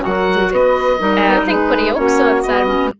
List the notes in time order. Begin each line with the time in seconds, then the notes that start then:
0.00 F#3 F#4 A#4 F#5
0.50 B3 B4 D#5
0.97 G3 D#4 A#4
1.47 G#3 G#4 B4
1.93 A#3 C#4 F#4 C#5
2.42 B3 D#5
2.66 C#4